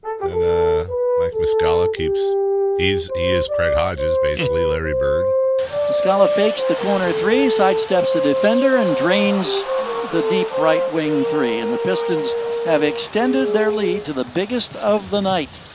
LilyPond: \new Staff \with { instrumentName = "horn" } { \time 4/4 \tempo 4 = 137 a'8 g'16 a'4~ a'16 b'4 a'4~ | a'8 g'2~ g'8 c''4 | d''4 c''4 b'4 c''4~ | c''4 d''2 c''8 ais'8 |
a'2 c''2~ | c''4. g'8 c''8 ais'8 a'4 | c''4 ais'2.~ | ais'2 gis'2 | }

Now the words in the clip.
Then uh, Mike Muscala keeps. He's he is Craig Hodges, basically Larry Bird. Muscala fakes the corner three, sidesteps the defender, and drains the deep right wing three. And the Pistons have extended their lead to the biggest of the night.